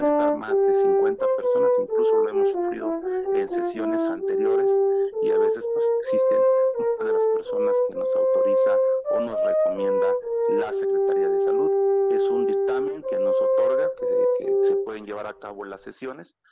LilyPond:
\new Staff \with { instrumentName = "horn" } { \time 4/4 \tempo 4 = 129 d'4 g'4. c''8 b'4 | a'4 g'8 f'8 e'8 fis'8 g'8 f'8 | e'4 g'2 a'4 | ais'4 c''4. ais'8 a'4 |
b'4 c''2~ c''8 d''8 | dis''4 b'4 ais'4 g'4~ | g'1 | c''2 b'4 g'4 | }